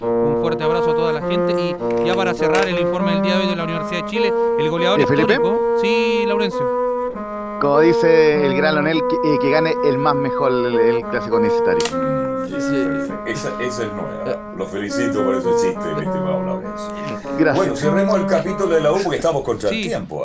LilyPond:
\new Staff \with { instrumentName = "bassoon" } { \time 4/4 \tempo 4 = 101 ais,4 ais4 f4 ais,4 | dis8 f8 g4 gis4 ais4 | b4 ais2 b4 | gis4 ais4 fis4 b4~ |
b2 ais8 gis8 ais4 | c'4 cis'4 gis2~ | gis4 cis'8 c'8 ais8 gis8 fis4 | gis4 cis4 g4 gis4 | }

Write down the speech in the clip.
un fuerte abrazo a toda la gente. Y ya para cerrar el informe del día de hoy de la Universidad de Chile, el goleador ¿De Felipe? histórico. Sí, Laurencio. Como dice el gran Leonel, que, eh, que gane el más mejor el, el clásico universitario. Perfecto. Esa, esa es nueva. Lo felicito por ese chiste, mi estimado Laurencio. Gracias. Bueno, cerremos el capítulo de la U porque estamos contra el Sí, tiempo.